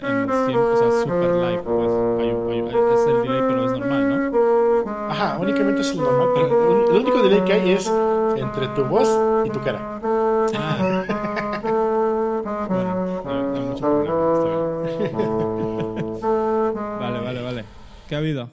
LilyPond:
\new Staff \with { instrumentName = "bassoon" } { \time 4/4 \tempo 4 = 111 cis'8 c'8 ais4 f4 ais,4~ | ais,4 ais4 c'4 cis'4 | ais4 gis4 cis'4 b4 | ais4 b8 fis4 a4 gis8~ |
gis8 a4 gis4 a4 gis8 | fis8 gis4 a4. gis8 fis8~ | fis8 cis4 d8 e2 | a,2 a4 gis4 | }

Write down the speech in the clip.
en 100, o sea, super live, pues. Hay, es el delay, pero es normal, ¿no? Ajá, únicamente es el normal, pero el el único delay que hay es entre tu voz y tu cara. Ah. bueno, no hay, no hay mucho problema, está bien. vale, vale, vale. ¿Qué ha habido?